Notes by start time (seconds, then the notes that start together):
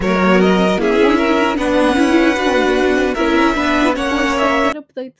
0.00 F#3 F#4 A#4 C#5
0.40 D#5
0.78 C#4 E4 G#4 E5
1.17 A#4
1.57 B3 D4 B4 F#5
1.95 C#4 E4
2.36 D4 F#4
3.14 C#4 E4 A#4 E5
3.56 B3 D4 B4
3.93 A#3 C#4 C#5 F#5
4.38 E5